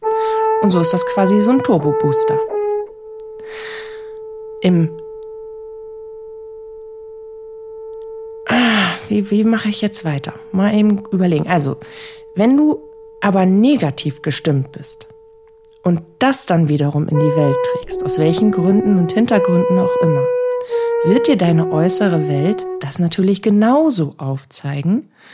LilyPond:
\new Staff \with { instrumentName = "horn" } { \time 4/4 \tempo 4 = 84 a'4 b'4. a'4 gis'8 | a'1~ | a'1~ | a'1~ |
a'1~ | a'1 | b'4 fis'2 b'4~ | b'4 ais'4 fis'2 | }